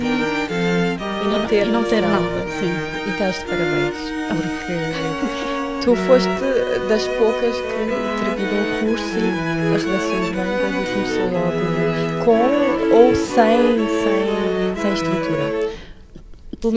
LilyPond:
<<
  \new Staff \with { instrumentName = "violin" } { \time 4/4 \tempo 4 = 122 g''4 f''4 dis''4 d''4~ | d''4 g''2 f''4 | fis''1 | e''4 dis''2. |
e''4 fis''4 gis''2 | fis''8 gis''16 a''16 fis''2 e''4~ | e''4 cis''4 a'4 b'4 | cis''4 dis''4 e''4 cis''4 | }
  \new Staff \with { instrumentName = "violin" } { \time 4/4 ais'4 a'4 ais'2~ | ais'1~ | ais'2 cis''2 | ais'4 b'2.~ |
b'2~ b'8 a'8 b'8 gis'8 | cis''4 b'4. a'8 gis'4~ | gis'4 e'2 fis'8 gis'8 | a'2 b'4. a'8 | }
  \new Staff \with { instrumentName = "viola" } { \time 4/4 d'4 c'4 g'4 f'4~ | f'4 dis'2 f'4 | dis'2 cis'2 | fis'1 |
b4 dis'4 e'2~ | e'4. cis'8 dis'4 b4~ | b4 cis'8 d'8 e'4 d'4 | e'4 fis'4 e'2 | }
  \new Staff \with { instrumentName = "cello" } { \time 4/4 dis4 f4 g8 a8 ais4 | ais,4 dis4 dis'4 d'4 | dis'2 ais2 | fis4 b2~ b8 a8 |
gis4 a4 gis8 fis8 e4 | a4 b4 b,4 e4~ | e4 a8 b8 cis'4 b4 | a4 gis8 fis8 gis8 e8 a4 | }
>>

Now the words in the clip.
e. E não, e ter, e não ter nada, sim. E estás de parabéns, porque tu foste das poucas que terminou o curso e arregaçou as mangas e começou logo com ou sem, sem, sem estrutura. Pelo sim.